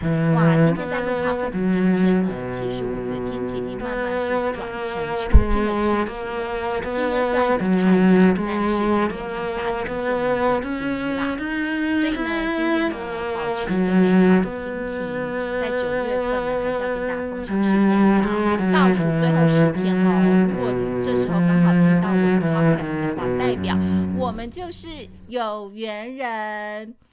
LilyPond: \new Staff \with { instrumentName = "cello" } { \time 4/4 \tempo 4 = 79 e4 b4 fis4 b,4~ | b,4 b4 ais4 gis4 | ais4 b4 fis4 gis4 | ais4 b4 cis'4 dis'4 |
e'4 ais4 fis4 b4~ | b2. g4 | gis8 fis8 e4 fis4 b,4 | f4 fis8 e8 dis8 b,8 fis,4 | }